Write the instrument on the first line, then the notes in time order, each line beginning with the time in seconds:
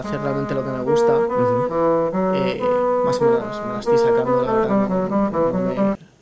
bassoon
0.03 G#3
0.85 A#3
1.28 B3
1.68 E3
2.12 F#3
2.59 B3
3.19 A#3
3.39 G#3
3.85 A#3
4.24 B3
4.45 A3
4.67 G3
4.88 F#3
5.09 G3
5.31 E3
5.52 F#3
5.75 G3